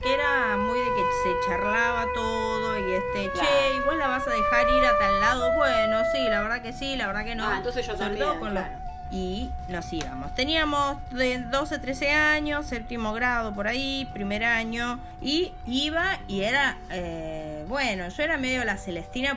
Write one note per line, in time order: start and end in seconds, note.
0.01 3.22 B4
3.22 4.27 C#5
4.27 5.34 D5
5.39 6.45 E5
6.45 19.31 F#5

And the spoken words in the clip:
que era muy de que se charlaba todo y este, Claro. che, ¿y vos la vas a dejar ir a tal lado? Bueno, sí, la verdad que sí, la verdad que no. Ah, entonces yo Sobre también, todo con los- claro. Y nos íbamos. Teníamos de 12, 13 años, séptimo grado por ahí, primer año. Y iba y era, eh, bueno, yo era medio la Celestina